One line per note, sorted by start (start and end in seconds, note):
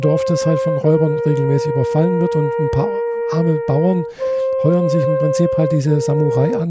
0.00 0.83 C5
0.83 4.16 A#4
4.18 5.84 C5
5.85 6.66 A#4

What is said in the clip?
Dorf, das halt von Räubern regelmäßig überfallen wird und ein paar arme Bauern heuern sich im Prinzip halt diese Samurai an